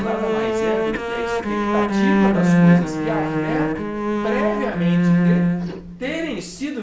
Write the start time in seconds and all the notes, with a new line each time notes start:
0.00 A3
0.96 A#3
1.44 G#3
1.89 G3
2.35 F3
2.82 D#3
3.77 G#3
4.74 F3